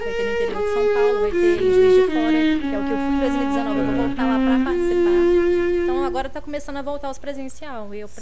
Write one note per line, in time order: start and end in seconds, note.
0.00 0.52 A#4
0.53 1.31 G#4
1.32 1.58 F4
1.58 2.08 F#4
2.08 2.59 D#4
2.60 4.15 C#4
4.17 4.66 C4
4.66 6.21 F4